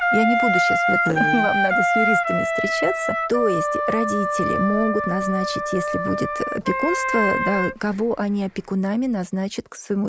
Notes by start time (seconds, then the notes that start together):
0.00 F5
1.15 G5
1.70 F5
2.24 E5
3.32 D5
6.65 C5